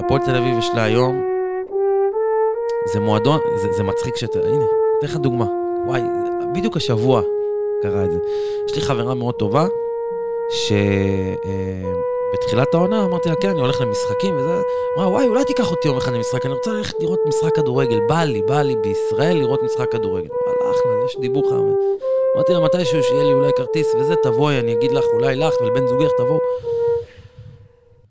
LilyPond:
\new Staff \with { instrumentName = "horn" } { \time 4/4 \tempo 4 = 71 f'4 fis'4 g'8 a'8 ais'4~ | ais'4 a'4 f'2 | gis'2. ais'4~ | ais'2 b'2~ |
b'1 | a'4 ais'8 a'2~ a'8 | b'4 g'4 c''4 b'4 | a'4 ais'4 b'4. ais'8 | }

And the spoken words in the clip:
הפועל תל אביב יש לה היום... זה מועדון, זה, זה מצחיק שאתה... הנה, אתן לך דוגמה. וואי, בדיוק השבוע קרה את זה. יש לי חברה מאוד טובה, שבתחילת העונה אמרתי לה, כן, אני הולך למשחקים וזה. אמרה, וואי, אולי תיקח אותי יום אחד למשחק, אני רוצה ללכת לראות משחק כדורגל. בא לי, בא לי בישראל לראות משחק כדורגל. וואלה, אחלה, יש דיבור חם. אמרתי לה, מתישהו שיהיה לי אולי כרטיס וזה, תבואי, אני אגיד לך, אולי לך ולבן זוגך, תבואו.